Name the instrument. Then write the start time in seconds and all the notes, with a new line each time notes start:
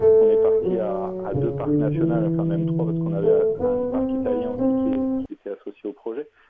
tuba
0.00 A3
0.64 F#3
1.34 C#3
1.64 D3
1.94 E3
3.23 A3
3.59 B3
3.91 C4
4.24 B3
4.58 C4